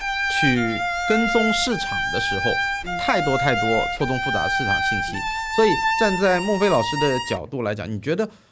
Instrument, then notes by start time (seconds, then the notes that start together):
violin
0.00 G5
0.56 F5
1.70 G5
2.86 F5
4.00 G5
5.13 A5
6.23 A#5